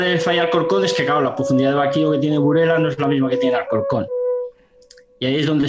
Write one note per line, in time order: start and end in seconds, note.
0.00 1.34 B4
1.34 2.25 C#5
2.28 2.96 B4
2.97 3.19 A#4
3.20 3.64 B4
3.64 4.07 C#5
4.07 4.53 B4